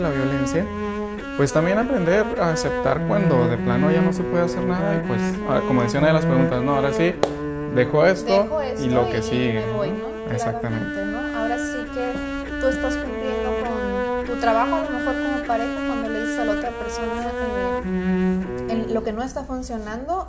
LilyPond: \new Staff \with { instrumentName = "cello" } { \time 4/4 \tempo 4 = 101 cis'4 gis4 cis'8 b8 ais4 | b4 e4 fis4 b,4 | e8 fis8 gis4 e4 a4 | d2 a2~ |
a2 d'2 | cis'4 d'4 a4 b4 | cis'4 d'4 cis'4 d'4 | ais4 b4 fis4 b,4 | }